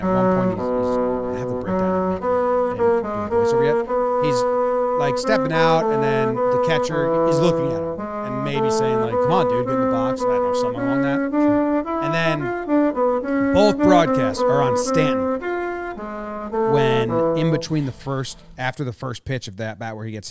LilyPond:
\new Staff \with { instrumentName = "bassoon" } { \time 4/4 \tempo 4 = 109 fis4 b,2 fis4 | b4 ais8 gis8 ais4 b4~ | b4. c'8 b8 a4 b8~ | b8 e2 gis4 a8~ |
a8 b4 c'4 b4 cis'8~ | cis'8 d'4 e'4 f'8 d'8 b8 | cis'4 d'8 c'8 b4 c'4 | f'4 gis4 a4 e4 | }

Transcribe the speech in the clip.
At one point, he's he's I have the breakdown. I didn't make it yet. I didn't do the voiceover yet. He's like stepping out, and then the catcher is looking at him and maybe saying like, "Come on, dude, get in the box." I don't know, something along that. Sure. And then both broadcasts are on Stanton when in between the first after the first pitch of that bat where he gets